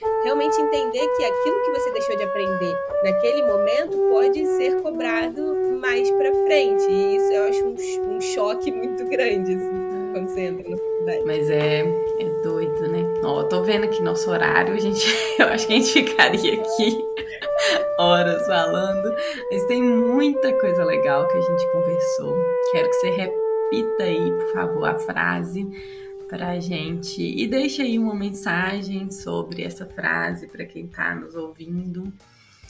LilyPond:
\new Staff \with { instrumentName = "horn" } { \time 4/4 \tempo 4 = 62 a'4 b'4 cis''4 d''4 | g'8 fis'8 e'8 fis'8 g'2 | fis'2. a'4~ | a'1~ |
a'2 d''2 | b'4 c''2 b'4 | a'2 g'2~ | g'1 | }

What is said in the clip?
realmente entender que aquilo que você deixou de aprender naquele momento pode ser cobrado mais para frente. E isso eu acho um, um choque muito grande, assim, é. quando você entra na faculdade. Mas é, é doido, né? Ó, tô vendo aqui nosso horário, a gente, eu acho que a gente ficaria aqui horas falando, mas tem muita coisa legal que a gente conversou. Quero que você repita aí, por favor, a frase para a gente e deixe aí uma mensagem sobre essa frase para quem está nos ouvindo.